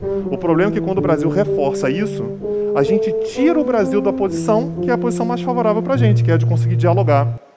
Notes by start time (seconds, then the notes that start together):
0.01 G3
0.24 F#3
0.45 E3
0.97 D3
1.44 G3
2.42 G#3
2.83 A3
3.35 B3
3.81 C4
4.27 E3
4.76 F3
5.94 A#2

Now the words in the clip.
O problema é que quando o Brasil reforça isso, a gente tira o Brasil da posição que é a posição mais favorável para a gente, que é a de conseguir dialogar